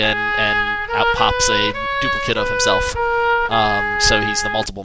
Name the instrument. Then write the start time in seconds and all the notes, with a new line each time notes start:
oboe
0.01 G#4
0.88 A#4
1.15 B4
1.73 C#5
2.34 B4
2.94 A#4
3.50 G#4